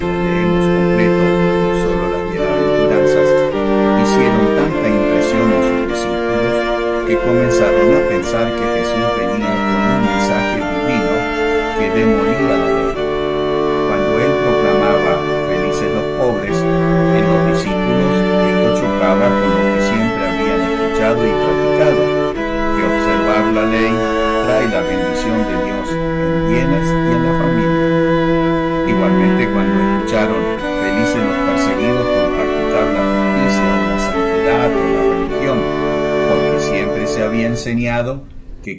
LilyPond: <<
  \new Staff \with { instrumentName = "violin" } { \time 4/4 \tempo 4 = 51 c''2 d''8 c''8 ais'4 | c''4 d''4 c''4 d''4 | e''8 f''16 g''16 f''4 e''4 d''4~ | d''2 cis''4 d''4 |
e''2 d''4 e''4 | fis''2 g''2~ | g''2 fis''8 e''8 d''8 e''8~ | e''2 d''2 | }
  \new Staff \with { instrumentName = "violin" } { \time 4/4 a'2. g'4 | f'1 | ais'4 a'4. g'8 fis'4~ | fis'2 g'4 a'4 |
b'4 a'2 b'4 | cis''4 b'2.~ | b'2. fis'4 | b'4 a'8 g'8 fis'2 | }
  \new Staff \with { instrumentName = "viola" } { \time 4/4 f'2 fis'4 d'8 dis'8 | d'8 c'8 ais4 f4 ais4 | d'2 cis'4 a4~ | a2 e'4 d'4~ |
d'4 cis'4 fis'4 e'4~ | e'4 dis'4 e'2~ | e'2 d'8 cis'8 d'4~ | d'4 cis'4 a2 | }
  \new Staff \with { instrumentName = "cello" } { \time 4/4 f2 d4 g4 | a4 ais4 a4 ais4 | g4 a2 d4~ | d2 e4 fis4 |
g4 a4 d4 gis4 | a4 b4 e2~ | e8 fis8 g8 a8 b4. a8 | g4 a4 d2 | }
>>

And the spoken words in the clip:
lo leemos completo y no solo las bienaventuranzas, hicieron tanta impresión en sus discípulos que comenzaron a pensar que Jesús venía con un mensaje divino que demolía la ley. Cuando él proclamaba felices los pobres, en los discípulos esto chocaba con lo que siempre habían escuchado y practicado, que observar la ley trae la bendición de Dios en bienes y en la familia. Igualmente cuando escucharon felices los perseguidos por practicar la justicia o la santidad o la religión, porque siempre se había enseñado que